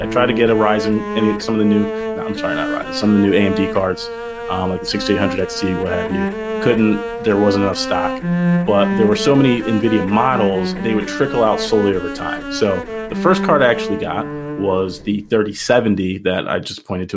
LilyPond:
\new Staff \with { instrumentName = "cello" } { \time 4/4 \tempo 4 = 128 a,4 a4 gis4 a4~ | a4 d'4 c'8 ais8 a4 | ais2~ ais8 c'4 ais8~ | ais8 a8 g8 a4 ais4 b8~ |
b8 c'4 f4 g4 a8 | b8 c'8 b8 a8 g8 fis8 g8 d'8 | cis'8 a8 b8 cis'8 d'8 cis'8 b8 a8 | g4 a4 d2 | }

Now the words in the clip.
I tried to get a Ryzen, any some of the new, no, I'm sorry, not Ryzen, some of the new AMD cards, um, like the 6800 XT, what have you couldn't there wasn't enough stock. But there were so many nvidia models they would trickle out slowly over time. So the first card i actually got was the 3070 that i just pointed to